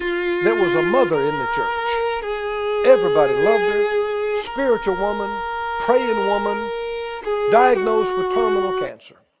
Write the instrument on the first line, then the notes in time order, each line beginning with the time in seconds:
violin
0.00 F4
1.13 A#4
2.22 G#4
4.44 A#4
7.25 G#4
7.75 F#4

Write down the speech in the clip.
that was a mother in the church. Everybody loved her. Spiritual woman, praying woman, diagnosed with terminal cancer.